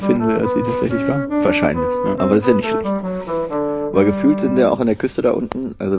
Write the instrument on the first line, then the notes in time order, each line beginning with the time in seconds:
bassoon
0.00 G3
0.18 A3
0.42 B3
0.88 C#4
1.28 D4
1.73 B3
2.16 C4
2.42 B3
2.61 A3
2.83 G3
3.02 F#3
3.26 E3
3.48 D3
3.92 G3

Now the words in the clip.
finden will, als sie tatsächlich war. Wahrscheinlich. Ja. Aber das ist ja nicht schlecht. Aber gefühlt sind ja auch an der Küste da unten, also